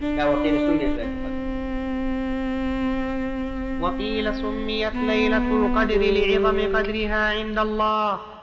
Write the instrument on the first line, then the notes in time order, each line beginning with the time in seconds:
viola
0.00 D4
1.00 C4
4.93 B3
5.90 G3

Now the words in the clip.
لا وقيل سميت ليلة القدر. وقيل سميت ليلة القدر لعظم قدرها عند الله.